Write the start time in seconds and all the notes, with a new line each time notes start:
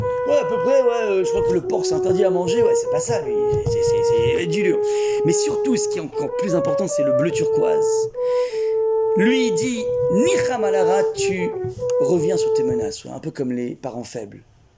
0.00 B4
1.21 A#4
1.63 F#4
2.44 A#4
2.84 B4
3.07 A#4
3.23 G#4
3.63 A#4
4.42 G#4
6.12 A4
6.28 B4
6.46 C#5
6.88 D5
7.29 A4
8.14 B4
8.49 A4
9.74 B4
10.55 A4
11.15 G4
11.37 A4
11.52 F#4
11.78 B4
12.16 A4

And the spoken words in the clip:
Ouais, à peu près, ouais, je crois que le porc c'est interdit à manger, ouais, c'est pas ça, lui, c'est du dur. Mais surtout, ce qui est encore plus important, c'est le bleu turquoise. Lui, dit, Nichamalara, tu reviens sur tes menaces, un peu comme les parents faibles.